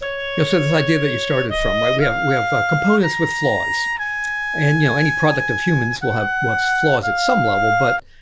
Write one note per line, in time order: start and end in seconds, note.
0.01 1.50 C#5
1.50 2.00 D#5
2.00 3.00 F5
3.02 3.98 A#5
3.98 5.97 G#5
6.00 7.00 F#5
7.01 8.00 F5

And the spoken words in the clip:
you know so this idea that you started from right. We have we have uh, components with flaws, and you know any product of humans will have will have flaws at some level, but